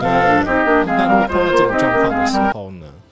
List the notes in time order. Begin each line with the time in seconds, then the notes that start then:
0.00 F3 C4 A4 F5
0.26 D4
0.42 C4 D#4 G4 D#5
0.65 A#3 D4
0.85 G#3 C4 G#4 F5
1.07 G3 A#4
1.28 G#3 F4 C5
1.51 A#3
1.68 C4 D#4 G4 D#5
1.92 A#3 C#4
2.09 G#3 C4 G#4 F5
2.31 G3 A#4 G5